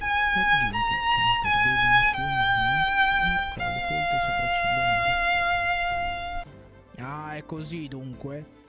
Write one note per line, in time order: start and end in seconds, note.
0.00 0.71 G#5
0.72 1.44 A#5
1.44 2.13 G#5
2.13 3.56 G5
3.59 6.44 F5